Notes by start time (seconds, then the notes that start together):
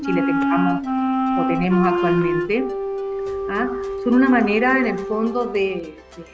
0.00 C#4
0.81 C4
1.67 F4
2.47 G4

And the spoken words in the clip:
Chile tengamos o tenemos actualmente, ¿ah? son una manera en el fondo de,